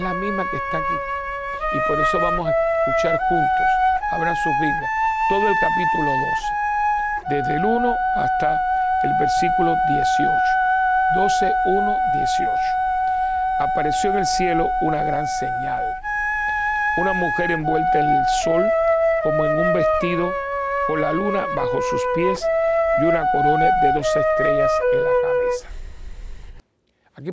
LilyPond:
\new Staff \with { instrumentName = "flute" } { \time 4/4 \tempo 4 = 75 cis''2 dis''4 e''4 | fis''4 gis''4 a''2 | gis''4 fis''2.~ | fis''1~ |
fis''1 | gis''2 fis''4 e''4 | dis''4 cis''2 b'4 | e''4 fis''4 dis''4 b'4 | }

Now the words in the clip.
la misma que está aquí. Y por eso vamos a escuchar juntos, abran sus Biblias, todo el capítulo 12, desde el 1 hasta el versículo 18. 12, 1, 18. Apareció en el cielo una gran señal, una mujer envuelta en el sol como en un vestido con la luna bajo sus pies y una corona de dos estrellas en la cabeza. Aquí